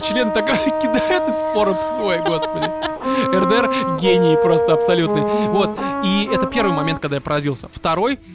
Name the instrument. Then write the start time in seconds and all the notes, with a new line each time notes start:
trombone
0.00 D#4
3.02 C4
4.01 A#3
5.02 G#3
5.79 C#4
6.25 C4
6.51 C#4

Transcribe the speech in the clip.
член так кидает из спора. Ой, господи. РДР гений просто абсолютный. Вот, и это первый момент, когда я поразился. Второй,